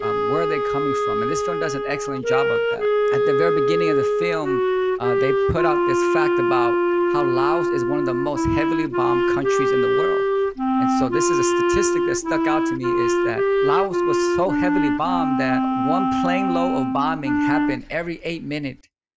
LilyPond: \new Staff \with { instrumentName = "clarinet" } { \time 4/4 \tempo 4 = 108 gis'1 | ais'4 gis'2. | fis'4 g'4 f'2~ | f'2. e'4 |
f'4 g'2 c'4 | f'2 e'4 f'4 | g'4 f'4 d'4 c'4~ | c'2. d'4 | }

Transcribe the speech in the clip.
Um, where are they coming from? And this film does an excellent job of that. At the very beginning of the film, uh, they put out this fact about how Laos is one of the most heavily bombed countries in the world. And so this is a statistic that stuck out to me is that Laos was so heavily bombed that one plane load of bombing happened every eight minutes